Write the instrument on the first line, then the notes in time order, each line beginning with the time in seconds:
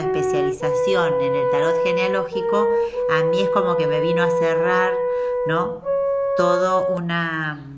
horn
0.00 F#4
0.60 B4
2.32 A#4
2.93 B4
5.83 C#5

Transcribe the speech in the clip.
especialización en el tarot genealógico, a mí es como que me vino a cerrar, ¿no? Todo una,